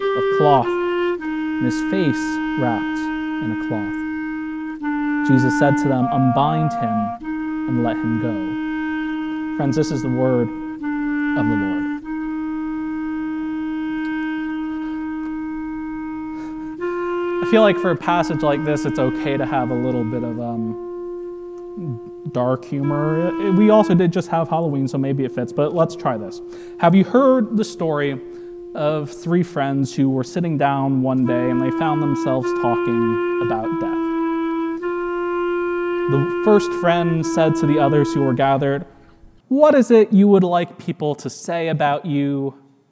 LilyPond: \new Staff \with { instrumentName = "clarinet" } { \time 4/4 \tempo 4 = 50 g'8 f'8 dis'2. | d'4 ais4 dis'2~ | dis'4 d'4 dis'2~ | dis'2 f'4 dis'4~ |
dis'4 f'2 e'4 | f'1~ | f'2 e'4 f'4 | e'4 f'2 e'4 | }